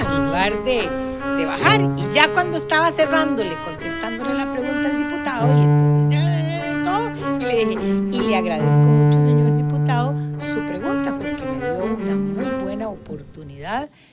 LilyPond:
\new Staff \with { instrumentName = "double bass" } { \time 4/4 \tempo 4 = 150 cis'4 gis4 c'4 cis'4 | cis4 gis2~ gis8 cis'8~ | cis'8 dis'4 e'4 cis'4 d'8~ | d'4. d2~ d8~ |
d8 d'4. cis'8 b8 a8 g8~ | g8 a4 d2~ d8~ | d2 d'4 cis'4 | d'8 c'8 b8 a8 g4 c'4 | }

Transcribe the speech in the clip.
En lugar de de bajar. Y ya cuando estaba cerrándole, contestándole la pregunta al diputado, y entonces ya todo, y le dije, y le agradezco mucho, señor diputado, su pregunta, porque me dio una muy buena oportunidad